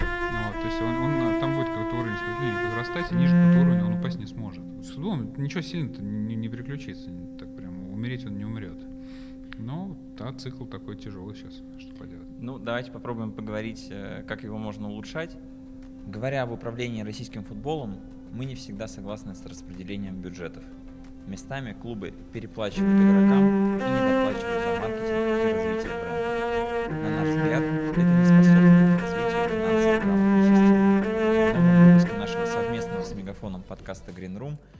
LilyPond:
\new Staff \with { instrumentName = "cello" } { \time 4/4 \tempo 4 = 58 f'8 e'4. f'4 f4 | c'1~ | c'1~ | c'1~ |
c'1~ | c'2 g4 c'8 ais8 | a4 ais4 dis4 f4 | ais8 a8 g4 a8 f8 ais4 | }